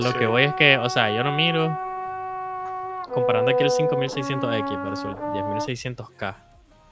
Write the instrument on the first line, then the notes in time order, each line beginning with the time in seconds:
trombone
0.00 F#4
3.08 B3
4.12 C#4
5.17 D4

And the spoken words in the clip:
lo Sí. que voy es que, o sea, yo no miro comparando aquí el 5600X versus el 10600K,